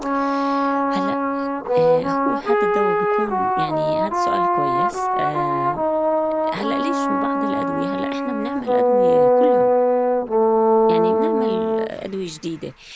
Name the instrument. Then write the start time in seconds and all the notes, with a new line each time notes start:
trombone
0.00 C#4
1.67 B3
2.01 C#4
2.45 G#4
3.30 F#4
3.69 D#4
4.10 F4
4.93 F#4
5.34 F4
5.75 D#4
6.61 C#4
8.63 B3
10.26 A3